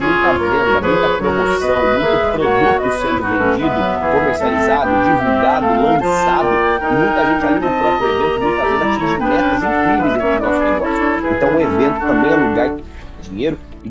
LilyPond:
<<
  \new Staff \with { instrumentName = "flute" } { \time 4/4 \tempo 4 = 150 cis''1 | dis''4 e''4 fis''4 dis''8 cis''8 | b'4 e''2. | g''4 e''4 f''4 a''4 |
g''2. a''4 | ais''2. g''4 | fis''4 e''4 d''4 cis''4 | b'4 a'2. | }
  \new Staff \with { instrumentName = "oboe" } { \time 4/4 gis'4 ais'4 b'4 ais'4 | b'2 cis''4 b'4 | fis'4 b'4 gis'4 a'4 | g'2 a'8 ais'8 c''4 |
d''4 ais'2 dis''4~ | dis''4 d''4. cis''8 b'4 | a'4 b'8 cis''8 fis'8 gis'8 a'4 | gis'4 e'4 fis'2 | }
  \new Staff \with { instrumentName = "clarinet" } { \time 4/4 f'4. fis'8 gis'4 fis'4~ | fis'4 gis'4 fis'4. e'8 | dis'8 cis'8 b2 c'4 | d'4 c'2 f'4~ |
f'4 dis'2~ dis'8 f'8 | g'4 f'8 g'8 e'4 d'4~ | d'4. cis'8 d'4 e'4~ | e'8 d'8 cis'4 d'2 | }
  \new Staff \with { instrumentName = "bassoon" } { \time 4/4 cis'8 c'8 ais4 f4 fis4 | b4 ais8 gis8 ais4 b4~ | b8 a8 gis8 fis8 e4 a4 | b4 c'4 a4 f4 |
ais4 dis4 dis'8 d'8 c'4 | ais4. a8 g8 a8 b8 cis'8 | d'4 gis8 ais8 b4 cis'8 d'8 | e'8 e8 a4 d2 | }
>>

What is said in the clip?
muita venda, muita promoção, muito produto sendo vendido, comercializado, divulgado, lançado, e muita gente ali no próprio evento muitas vezes atinge metas incríveis dentro do nosso negócio. Então, o evento também é lugar de dinheiro e